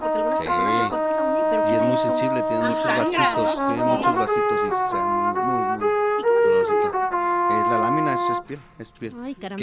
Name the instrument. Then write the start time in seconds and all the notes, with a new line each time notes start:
trombone
0.00 D#4
0.47 F4
0.91 D#4
3.15 F4
3.33 D#4
3.55 C#4
3.77 D#4
4.03 F4
4.15 F#4
4.27 G#4
4.70 F#4
4.91 F4
5.35 F#4
5.80 G#4
6.23 A#4
6.67 G#4
6.92 F#4
7.11 F4